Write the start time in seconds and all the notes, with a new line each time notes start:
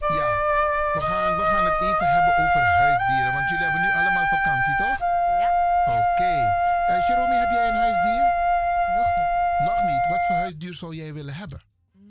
0.00 D5
1.00 D#5
2.00 F5
2.98 G5
4.99 F5